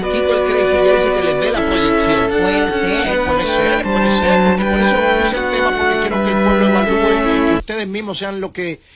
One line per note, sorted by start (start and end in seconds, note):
0.00 1.53 B3
0.00 1.52 F#4
0.00 1.54 B4
0.00 1.55 D5
1.55 2.29 C#4
1.55 2.30 E4
1.55 3.06 A4
1.55 2.30 E5
2.29 2.67 D4
2.29 6.86 D4
2.29 3.44 F#5
2.69 3.05 C#4
3.05 3.42 B3
3.05 3.81 B4
3.42 3.80 A3
3.42 3.83 G5
3.83 4.21 G3
3.83 4.57 C5
3.83 4.59 A5
4.21 4.58 F#3
4.57 4.94 G3
4.57 5.33 B4
4.57 5.34 G5
4.94 5.31 A3
5.33 5.71 B3
5.33 6.09 F#4
5.33 6.10 F#5
5.73 6.11 A3
6.09 6.87 G3
6.09 6.84 B4
6.09 7.60 E5
6.84 7.60 A3
6.84 7.60 C#4
6.84 7.22 A4
7.24 7.60 E4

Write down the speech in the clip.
Kiko el Crazy ya dice que le ve la proyección. Puede Sí, ser. puede ser, puede ser, porque por eso puse el tema, porque quiero que el pueblo evalúe, eh, que ustedes mismos sean los que